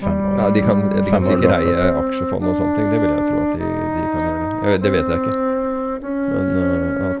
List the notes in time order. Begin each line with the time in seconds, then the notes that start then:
0.00 G3
1.18 C4
2.39 D4
3.58 D#4
4.79 C4
6.01 C#4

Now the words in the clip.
fem år. Ja, De kan, de kan sikkert eie aksjefond og sånne ting. Det vil jeg tro at de, de kan gjøre. Jeg, det vet jeg ikke. Men uh, at